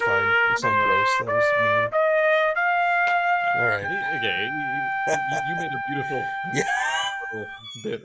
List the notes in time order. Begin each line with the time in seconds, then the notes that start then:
0.00 A#4
0.62 C5
1.27 D5
1.91 D#5
2.55 F5
3.82 G5